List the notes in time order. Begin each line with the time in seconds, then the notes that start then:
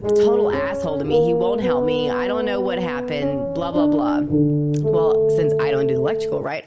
0.02 G#3
0.52 C#4
1.10 A#3
1.61 B3
3.19 C#4
3.72 D4
4.29 D3
4.82 A3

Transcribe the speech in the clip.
total asshole to me. He won't help me. I don't know what happened, blah blah blah." Well, since I don't do electrical, right?